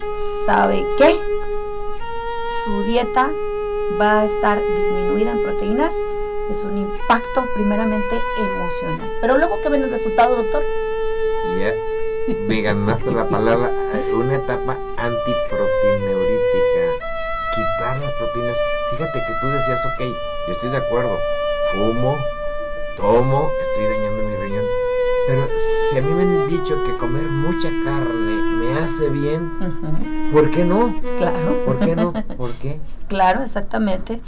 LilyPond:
\new Staff \with { instrumentName = "violin" } { \time 4/4 \tempo 4 = 60 gis'2 ais'4 gis'4~ | gis'2. b'4~ | b'4 a'2.~ | a'4 g'2 d''8 c''8 |
b'4 e''4 d''4 e''4 | d''2. c''4~ | c''8 b'4 a'8 g'8 fis'8 e'4~ | e'2 dis'4 b4 | }